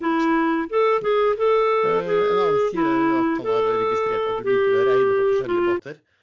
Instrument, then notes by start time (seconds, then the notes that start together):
clarinet
0.00 E4
0.69 A4
1.01 G#4
1.36 A4
2.05 G#4
2.73 E4
3.42 A4
4.43 G4
5.45 F4